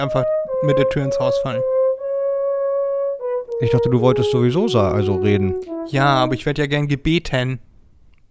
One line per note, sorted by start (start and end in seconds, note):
0.00 0.47 D#5
0.47 0.97 C5
0.98 1.47 C#5
1.50 1.97 C5
1.97 3.19 C#5
3.19 3.44 B4
3.47 3.95 A#4
3.95 4.44 G#4
4.45 5.66 F#4
5.66 5.91 E4
5.92 6.42 D#4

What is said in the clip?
einfach mit der Tür ins Haus fallen? Ich dachte, du wolltest sowieso also reden. Ja, aber ich werde ja gern gebeten.